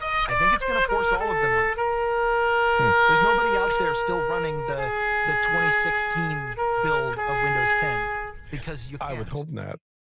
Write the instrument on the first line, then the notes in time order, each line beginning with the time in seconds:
oboe
0.00 D#5
0.29 D5
0.60 C5
0.88 A#4
1.19 A4
1.76 A#4
4.77 G#4
6.57 A#4
7.16 G#4